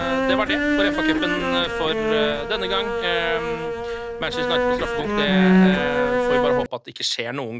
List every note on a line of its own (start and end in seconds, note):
0.00 0.46 C4
0.47 0.94 D4
0.94 1.17 D#4
1.18 1.40 D4
1.40 1.64 C4
1.65 1.88 A#3
1.89 2.34 A3
2.34 4.32 A#3
4.32 4.79 B3
4.81 5.04 A#3
5.04 5.27 G#3
5.27 5.74 F#3
5.75 6.66 B3